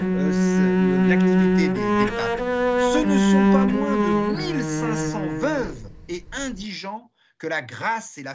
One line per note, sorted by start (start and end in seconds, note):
0.00 1.75 F#3
1.75 2.07 G#3
2.09 2.38 A#3
2.38 3.02 B3
3.04 3.68 G3
3.71 4.34 G#3
4.34 5.63 D#3